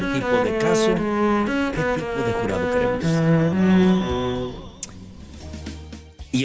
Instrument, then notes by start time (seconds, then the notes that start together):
cello
0.00 C#4
0.21 B3
0.46 A3
0.97 G#3
1.47 C#4
1.76 B3
1.99 A#3
2.50 B3
3.02 E3
3.51 F#3
4.00 B2